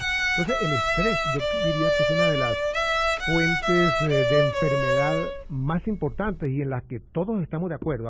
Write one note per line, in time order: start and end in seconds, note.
0.00 0.45 F#5
0.48 1.38 E5
1.39 2.74 D5
2.74 3.19 E5
3.19 3.62 F#5
3.62 4.07 E5
4.10 4.53 D5
4.53 5.43 C#5